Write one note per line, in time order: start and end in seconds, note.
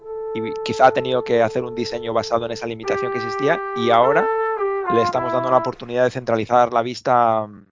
0.00 2.83 A4
2.83 3.97 G4
4.03 4.57 A4
4.57 4.85 G4
4.85 5.14 F4
5.14 5.71 E4